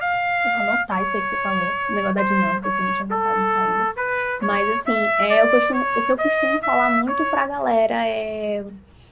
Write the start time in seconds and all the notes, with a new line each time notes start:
0.00 F5
0.90 C#5
2.17 C5
2.62 C#5
3.10 A4
3.96 B4
4.41 C#5
4.85 E5
5.29 D5
5.73 C#5
6.17 D#5
6.62 E5
7.07 C#5